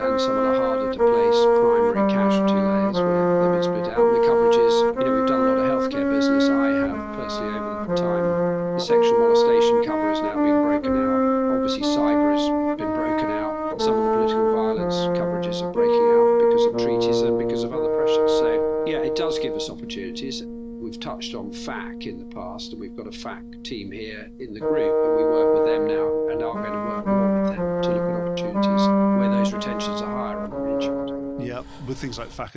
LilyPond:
\new Staff \with { instrumentName = "bassoon" } { \time 4/4 \tempo 4 = 61 c'4 ais4 g4 f4 | ais4 c'4 cis'4 gis4 | f4 ais4 dis'8 d'8 c'4 | d'4 dis'4 a4 f4 |
ais4 ais,4 dis2 | ais1~ | ais4 dis2 gis8 g8 | f4 g4 gis4 cis4 | }